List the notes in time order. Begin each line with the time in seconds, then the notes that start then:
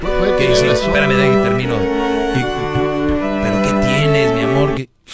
0.00 B3 F#4 B4 D5
0.43 A3
0.80 G3 G4 E5
1.61 A3 C#4 A#4 F#5
2.40 D3 D4 F#4
3.19 G3 B4 E5
3.99 A3 C#4 A4
4.40 G4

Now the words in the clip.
Pu- puede ¿Qué tener razón. Espérame, deje que termino. ¿Pero qué tienes, mi amor? ¿Qué?